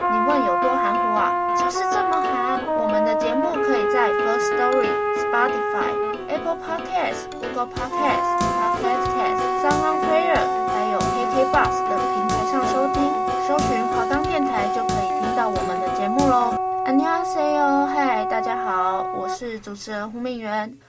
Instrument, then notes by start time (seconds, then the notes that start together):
trombone
0.00 F4
1.73 F#4
2.65 D#4
3.54 G#4
6.17 F#4
7.91 F4
8.82 F#4